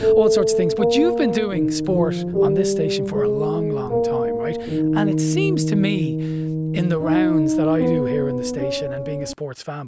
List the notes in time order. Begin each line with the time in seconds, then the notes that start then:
0.00 A3
0.77 A#3
1.52 D#3
1.93 F3
2.33 G3
3.11 G#3
3.89 A#3
4.67 D#3
7.00 D#4
7.79 B3
8.57 C#4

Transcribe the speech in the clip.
all sorts of things. But you've been doing sport on this station for a long, long time, right? And it seems to me in the rounds that I do here in the station and being a sports fan,